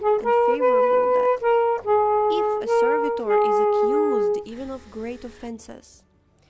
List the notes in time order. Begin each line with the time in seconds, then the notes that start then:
0.00 G#4
0.22 A#4
0.58 B4
1.40 A#4
1.84 G#4
2.63 A#4
3.24 G#4